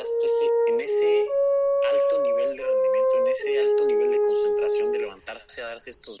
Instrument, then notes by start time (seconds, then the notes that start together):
horn
0.00 A#4
0.84 G#4
1.26 C#5
2.58 C5
3.39 G#4